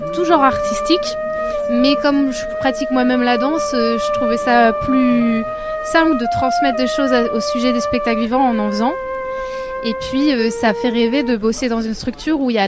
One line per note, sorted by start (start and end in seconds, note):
0.00 1.02 D5
1.02 1.52 D#5
1.52 2.04 D5
2.08 3.11 D#5
3.11 5.18 D5
5.18 6.22 D#5
6.22 6.72 F5
6.72 7.24 D#5
7.24 8.27 D5
8.30 10.35 C5
10.35 11.39 A#4